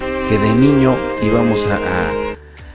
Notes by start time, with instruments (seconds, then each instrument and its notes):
0.00 cello C4, viola D#4, violin G4 C5
0.58 cello A#3
1.18 cello G#3, violin G#4
1.75 violin A#4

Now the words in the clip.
que de niño íbamos a,